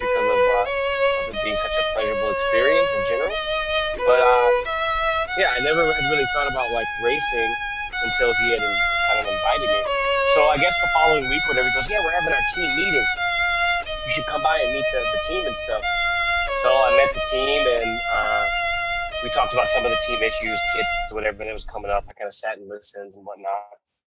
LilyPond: \new Staff \with { instrumentName = "violin" } { \time 4/4 \tempo 4 = 91 b'4 cis''4 dis''4 cis''4~ | cis''4 dis''4 b'4 e''4 | fis''2 gis''2 | fis''4 f''4 dis''4 cis''4 |
f''4 fis''4 gis''4 fis''4 | f''4 dis''2. | f''4 cis''4 dis''4 f''4~ | f''4 dis''2 f''4 | }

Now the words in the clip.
because of, uh, of it being such a pleasurable experience in general. But, uh, yeah, I never had really thought about like racing until he had in, kind of invited me. So I guess the following week, or whatever, he goes, yeah, we're having our team meeting you should come by and meet the, the team and stuff. So I met the team and uh, we talked about some of the team issues, kits, whatever that was coming up. I kind of sat and listened and whatnot.